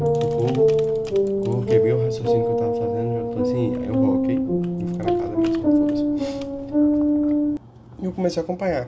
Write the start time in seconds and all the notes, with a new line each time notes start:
0.00 A#3
0.55 A3
1.10 G3
1.66 A3
2.24 A#3
3.36 B3
3.92 C4
4.47 F3
5.05 F4
5.33 E4
5.63 D4
6.18 C#4
6.72 D4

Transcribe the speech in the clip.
socorro, socorro, quebrei o raciocínio que eu tava fazendo, já tô assim, aí eu vou, ok? Vou ficar na casa mesmo, foda-se. E eu comecei a acompanhar.